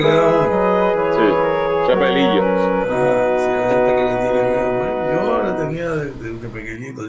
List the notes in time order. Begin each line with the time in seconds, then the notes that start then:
0.00 G#3 G#4 B4 E5
0.47 F#3 D#5
0.93 E3 C#5
1.43 A#4
1.67 G#4
1.91 F#3 F#4 A#4
2.37 C#4 B4
2.86 B2 D#4 F#4